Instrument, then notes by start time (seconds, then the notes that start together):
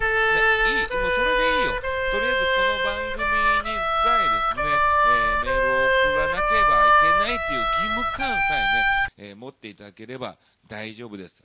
oboe
0.00 A4
0.90 B4
1.83 C5
3.17 D5
3.64 E5
4.56 D5
5.45 C5
6.36 D5
7.27 E5
8.19 G5